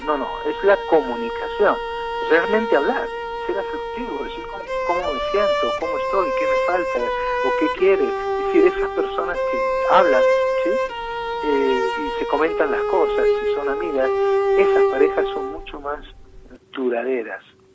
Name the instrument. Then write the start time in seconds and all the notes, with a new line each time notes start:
violin
0.00 A#4
4.66 C5
5.02 D5
5.82 C5
6.98 B4
7.78 G4
9.33 C5
10.88 A#4
12.45 G#4
13.99 G4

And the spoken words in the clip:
no, no, es la comunicación. Realmente hablar, ser asertivo, decir cómo, me siento, cómo estoy, qué me falta o qué quiere. Es decir, esas personas que hablan, ¿sí? Eh, y se comentan las cosas y son amigas, esas parejas son mucho más duraderas,